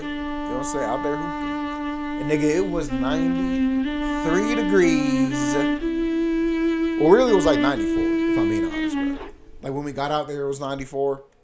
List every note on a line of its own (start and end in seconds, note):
0.00 2.88 D4
2.88 3.84 C4
3.84 4.80 D4
4.80 5.28 C4
5.30 5.79 D4
5.81 7.26 E4
7.26 7.75 D4
7.75 8.71 E4
8.71 8.91 D#4
8.91 9.15 C#4